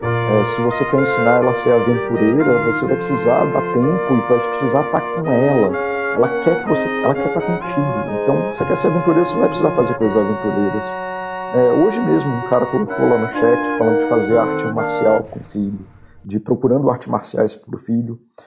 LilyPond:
<<
  \new Staff \with { instrumentName = "trumpet" } { \time 4/4 \tempo 4 = 126 d''4. dis''8 f''4 d''4~ | d''8 dis''8 f''4 c''2 | d''2. dis''4 | f''4 fis''4 dis''4 f''8 fis''8 |
gis''1~ | gis''4 ais''2.~ | ais''2. fis''4 | gis''4 fis''2 f''4 | }
  \new Staff \with { instrumentName = "horn" } { \time 4/4 ais'2 c''4 ais'4~ | ais'2 a'2 | ais'2. gis'4~ | gis'4 ais'4 gis'2 |
cis''4 c''4 cis''2~ | cis''1~ | cis''2. ais'4 | b'8 ais'4. a'4 ais'4 | }
  \new Staff \with { instrumentName = "trombone" } { \time 4/4 f'1 | g'4 f'2.~ | f'2. dis'4 | cis'2 dis'4 cis'8 dis'8 |
f'4 dis'4 f'2~ | f'4 fis'2.~ | fis'2. e'4 | f'4 ais4 c'4 d'4 | }
  \new Staff \with { instrumentName = "tuba" } { \time 4/4 ais,4 ais4 a4 ais4 | g4 d8 dis8 f2 | ais2. c'4 | cis'4 ais4 c'4 cis'4 |
f8 fis8 gis4 cis4. dis8 | f8 cis8 fis2.~ | fis2 fis'4 cis'4 | d'4 dis'4 dis4 ais4 | }
>>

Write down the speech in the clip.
É, se você quer ensinar ela a ser aventureira, você vai precisar dar tempo e vai precisar estar tá com ela ela quer que você, ela quer estar contigo. Então, você quer ser aventureiro, você vai precisar fazer coisas aventureiras. É, hoje mesmo, um cara colocou lá no chat falando de fazer arte marcial com o filho, de procurando artes marciais para o filho.